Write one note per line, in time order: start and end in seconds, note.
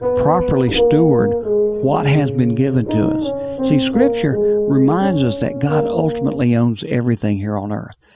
0.01 0.72 B3
0.74 1.43 A#3
1.43 2.13 G#3
2.13 2.85 C#3
2.88 3.22 D#4
3.22 3.57 C#4
3.57 3.93 C4
3.94 4.29 A#3
4.31 5.00 G#3
5.00 5.69 C#4
5.69 6.40 A#3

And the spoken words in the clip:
properly steward what has been given to us. See, Scripture reminds us that God ultimately owns everything here on earth.